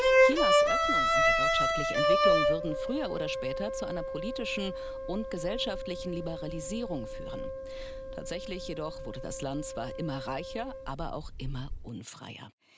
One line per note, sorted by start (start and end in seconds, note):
0.00 0.32 C5
0.36 0.66 D5
0.66 1.94 E5
1.94 2.58 D5
2.58 10.87 C5